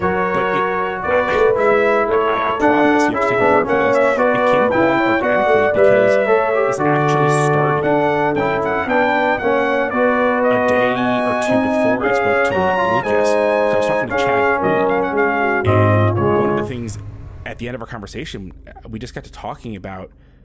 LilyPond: <<
  \new Staff \with { instrumentName = "trumpet" } { \time 4/4 \tempo 4 = 115 cis''2 d''4 e''4 | cis''4 fis''4 e''4 fis''8 e''8 | d''4 g''4 fis''4 e''4~ | e''4 d''2 fis''4 |
g''8 fis''8 g''4 fis''4 d''4 | dis''4 gis''2 f''4 | ais''4 gis''2 f''4 | dis''8 f''16 fis''16 f''4 dis''4 cis''4 | }
  \new Staff \with { instrumentName = "horn" } { \time 4/4 ais'2 b'2 | a'2 gis'4 cis''4 | b'4. cis''8 d''2 | cis''4 a'2.~ |
a'4 b'4 cis''4 b'4~ | b'4 dis''2 cis''4~ | cis''4 c''2 gis'4 | ais'4 gis'8 fis'4 f'4. | }
  \new Staff \with { instrumentName = "trombone" } { \time 4/4 fis'2. e'4~ | e'4 d'4 e'8 d'8 cis'4 | fis'4 e'4 fis'4 b'4 | a'8 g'8 fis'2 d'4 |
e'4 d'4 cis'4 fis'4~ | fis'2 dis'4 gis'4 | fis'8 f'8 dis'2 cis'4~ | cis'2 c'4 gis4 | }
  \new Staff \with { instrumentName = "tuba" } { \time 4/4 fis2 b8 a8 gis4 | a4 d'4 cis'8 b8 ais4 | b4 e'4 b8 a8 g4 | a4 d2 d'4 |
cis'4 b4 ais4 b4~ | b2 c'4 cis'4 | fis4 gis2 cis'4 | fis4 gis4 gis,4 cis4 | }
>>